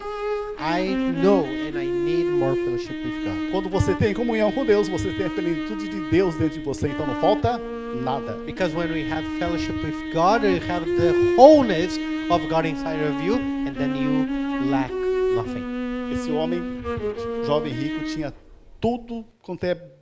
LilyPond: \new Staff \with { instrumentName = "viola" } { \time 4/4 \tempo 4 = 105 gis'4 dis'8 c'8 cis'8 dis'8 f'4~ | f'4 dis'4. d'8 dis'4~ | dis'1 | d'4 ais2 dis'4~ |
dis'2 cis'8 dis'8 f'4 | dis'2 cis'2 | c'4 cis'4 fis'4 b4~ | b4. ais16 gis16 ais4 dis'4 | }